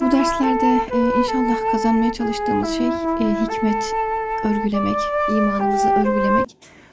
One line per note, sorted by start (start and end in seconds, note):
0.00 0.42 E4
0.42 0.86 A4
0.89 1.27 B4
1.27 2.15 A4
2.18 2.62 G#4
2.62 3.48 E4
3.48 4.68 A4
4.72 5.59 D5
5.59 6.03 G4
6.03 6.45 C5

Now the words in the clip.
bu derslerde e, inşallah kazanmaya çalıştığımız şey e, hikmet örgülemek, imanımızı örgülemek,